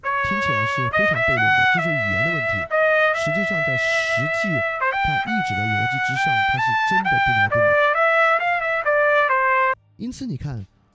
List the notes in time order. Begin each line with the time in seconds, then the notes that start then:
0.03 C#5
0.92 D#5
1.14 E5
1.37 F#5
1.78 E5
2.70 D#5
3.13 E5
4.81 C5
4.92 G5
5.26 F#5
6.16 G5
6.57 A5
7.04 G5
7.50 D5
7.94 E5
8.39 F5
8.60 E5
8.85 D5
9.29 C5